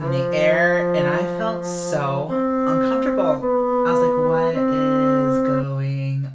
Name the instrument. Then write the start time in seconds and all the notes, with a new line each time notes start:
bassoon
0.00 F3
2.27 C4
3.40 B3
4.52 C4